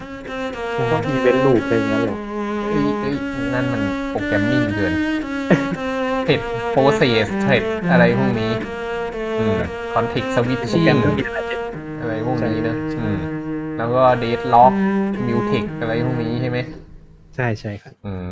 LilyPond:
\new Staff \with { instrumentName = "cello" } { \time 4/4 \tempo 4 = 115 cis'8 c'8 ais4 c'4 cis'4 | gis2 cis'2 | d'4 dis'4 cis'4 c'4 | ais4 a8 ais8 g8 a8 f8 g8 |
a8 ais4 a4 ais4 c'8 | ais8 gis4 ais4 dis4.~ | dis2. ais4 | g4 gis4 dis2 | }